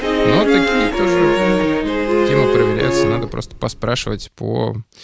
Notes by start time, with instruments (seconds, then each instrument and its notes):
0.00 cello C4, viola D#4, violin G#4 D#5
0.44 viola C#4, cello C#4, violin F5
0.64 cello C4
0.71 viola D#4
0.91 cello A#3, viola F4, violin A#4 C#5
1.18 cello G#3
1.36 cello F#3, viola D#4
1.62 cello D#3
1.83 cello G#3, violin G#4 C5
2.07 viola F4
2.30 viola F#4
2.78 cello C#3, viola F4, violin C#5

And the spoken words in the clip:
Но такие тоже темы проверяются, надо просто поспрашивать по